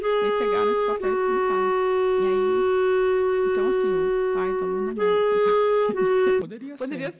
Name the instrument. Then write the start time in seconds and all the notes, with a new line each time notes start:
clarinet
0.00 G#4
0.99 F#4
4.96 G#4
5.93 F#4